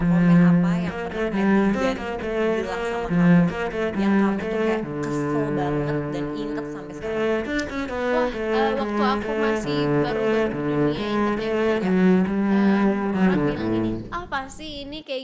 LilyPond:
\new Staff \with { instrumentName = "cello" } { \time 4/4 \tempo 4 = 137 f2 ais8 a8 g4 | c'8 ais8 a4 ais4 f4 | ais8 a8 g4 a4 d4~ | d1 |
a4 d'8 cis'8 b4 a4 | gis4 a4 d4 a4 | d4 gis4 a4 fis4 | g2 fis8 d8 a,4 | }